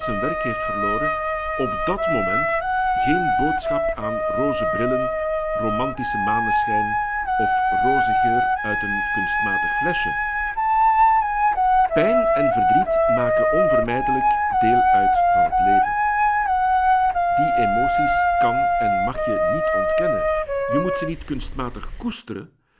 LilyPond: \new Staff \with { instrumentName = "flute" } { \time 4/4 \tempo 4 = 91 dis''2. e''4 | fis''4. e''8 dis''2~ | dis''4 gis''2 fis''4~ | fis''4 gis''2. |
a''4 gis''8 fis''8 e''4 fis''8 e''8 | dis''4 gis''4 fis''4 f''8 fis''8 | gis''4 fis''4 f''2~ | f''4 dis''2 cis''4 | }